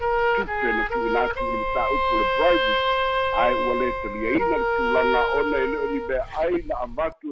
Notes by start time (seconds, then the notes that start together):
0.00 A#4
0.47 G#4
0.90 A#4
1.35 C5
4.38 A#4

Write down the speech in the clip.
tupe na tu'ina atu i le mataupu o le bribery. Ae ua lē taliaina le tulaga ona e le o ni mea ai na avatu